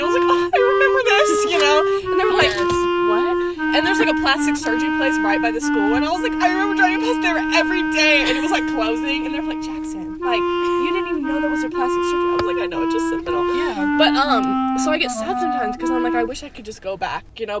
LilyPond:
\new Staff \with { instrumentName = "clarinet" } { \time 4/4 \tempo 4 = 118 f'4 g'4 gis'4 g'4 | fis'4 f'2 dis'4~ | dis'8 d'8 dis'2 d'4 | dis'1~ |
dis'1 | f'2 dis'4 f'4~ | f'4 e'4 f'4 d'4 | c'4. b16 a16 b4 e'4 | }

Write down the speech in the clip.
I was like, oh, I remember this, you know. And they were like, Yes. what? And there's like a plastic surgery place right by the school, and I was like, I remember driving past there every day, and it was like closing, and they were like, Jackson, like you didn't even know that was a plastic surgery. I was like, I know, it's just sentimental. Yeah. But um, so I get sad sometimes because I'm like, I wish I could just go back, you know.